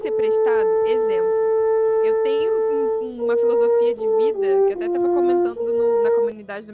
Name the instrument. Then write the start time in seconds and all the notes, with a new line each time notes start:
horn
0.00 A4
3.18 A#4
3.97 A4
4.33 G4
4.74 F4
5.56 A#4